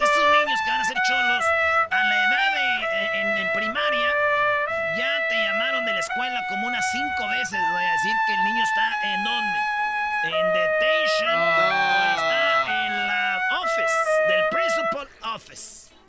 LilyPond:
\new Staff \with { instrumentName = "trumpet" } { \time 4/4 \tempo 4 = 128 d''4 a''4 fis''4 e''4 | fis''4 g''8 fis''8 e''2 | d''2 e''2~ | e''4 fis''2. |
a''2. gis''4~ | gis''2 dis''2 | e''4 g''4 e''4 fis''4~ | fis''4 e''4 dis''4 e''4 | }